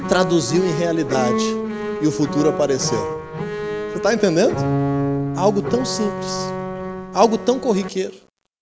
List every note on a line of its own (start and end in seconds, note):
0.00 0.54 F#3
0.54 1.11 G#3
1.13 1.68 A3
1.68 2.25 G#3
2.25 2.82 F#3
2.83 3.38 D#3
3.38 4.51 G#3
4.52 5.65 C#3
5.68 7.88 F#3